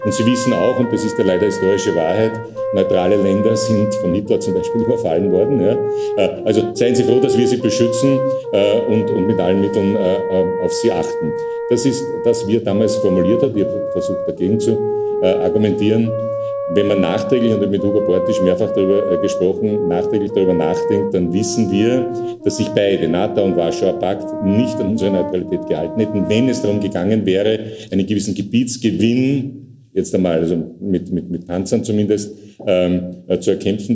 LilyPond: \new Staff \with { instrumentName = "horn" } { \time 4/4 \tempo 4 = 71 c''4 ais'2 c''4~ | c''4 ais'4 gis'4. f'8 | g'4 c''4 ais'2~ | ais'2. c''4 |
cis''4 gis'2 cis''4~ | cis''4 c''4 cis''4 gis'4 | ais'4 f'4. dis'8 f'4~ | f'8 dis'4 d'8 dis'2 | }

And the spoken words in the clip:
Und Sie wissen auch, und das ist ja leider historische Wahrheit, neutrale Länder sind von Hitler zum Beispiel überfallen worden. Ja. Äh, also seien Sie froh, dass wir Sie beschützen äh, und, und mit allen Mitteln äh, auf Sie achten. Das ist, das wir damals formuliert hat. Ich habe versucht, dagegen zu äh, argumentieren. Wenn man nachträglich, und mit Hugo Bortisch mehrfach darüber äh, gesprochen, nachträglich darüber nachdenkt, dann wissen wir, dass sich beide, NATO und Warschauer Pakt, nicht an unsere Neutralität gehalten hätten, wenn es darum gegangen wäre, einen gewissen Gebietsgewinn, jetzt einmal, also mit, mit, mit Panzern zumindest, ähm, äh, zu erkämpfen,